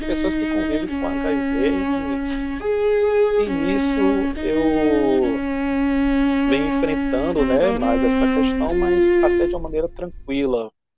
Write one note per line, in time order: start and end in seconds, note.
0.00 0.87 D#4
0.88 2.60 C#4
2.60 3.47 G#4
3.47 4.34 C#4
4.36 5.21 D#4
5.21 7.36 C#4
7.36 7.58 C4
7.61 7.80 A#3
7.80 8.67 C4
8.70 9.57 F4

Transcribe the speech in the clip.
pessoas que convivem com HIV. E, e nisso eu venho enfrentando né, mais essa questão, mas até de uma maneira tranquila.